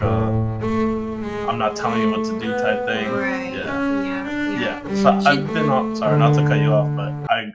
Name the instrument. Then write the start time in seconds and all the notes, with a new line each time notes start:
double bass
0.01 A2
0.61 A3
1.21 G#3
1.82 A3
2.43 B3
3.02 C4
3.67 C#4
4.24 D4
4.87 G3
5.48 A3
6.05 D3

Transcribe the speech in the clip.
a I'm not telling you what to do type thing. Right. Yeah. Yeah. Yeah. Yeah. So She- I've been on. Sorry, not to cut you off, but I